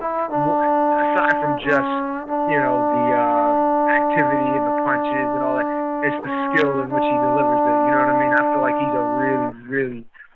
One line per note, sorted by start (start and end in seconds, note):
0.00 0.30 E4
0.30 1.62 D4
1.63 2.27 C#4
2.27 6.22 D4
6.25 6.89 C#4
6.89 9.52 D4